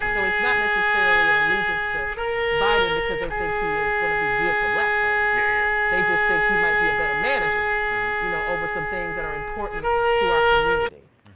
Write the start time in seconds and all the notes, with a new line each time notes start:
0.00 G#4
2.16 A#4
3.29 G#4
9.82 A#4